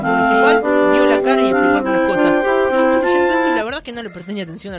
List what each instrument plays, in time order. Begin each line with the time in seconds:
0.00 bassoon A3, clarinet C4 F5, horn A4
0.61 bassoon B3, clarinet D4 D5, horn G4
1.21 bassoon C4, clarinet C4 E5
1.50 clarinet D4 F5
1.82 clarinet E4 G5, horn C5
2.13 bassoon D4, clarinet F4
2.41 bassoon E4, clarinet G4
2.69 bassoon C4, clarinet E4
3.00 bassoon F4, clarinet F4 A5
3.30 clarinet E4